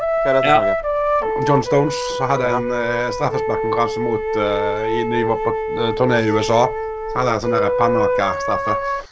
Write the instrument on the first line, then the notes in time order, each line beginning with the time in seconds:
flute
0.00 E5
0.82 D5
1.22 A4
1.64 B4
3.29 A4
7.43 B4
8.19 C#5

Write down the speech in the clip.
Hva er dette Ja. for noe? John Stones hadde en uh, straffesparkkonkurranse mot uh, i, de var på uh, turné i USA. Så hadde en sånn der Panaka-straffe.